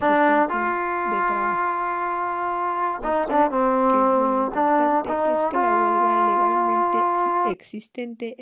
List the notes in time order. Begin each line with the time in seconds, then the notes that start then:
0.00 D4
0.49 F4
3.03 D#4
3.28 D4
3.50 C4
4.54 D4
5.08 D#4
5.53 F4